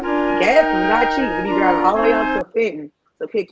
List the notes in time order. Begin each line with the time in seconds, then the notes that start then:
0.00 D4 F4 A#4 G#5
0.50 D#4 G5
1.21 G#5
1.45 D4 F4 A#5
1.93 C4 D#4 C5 G#5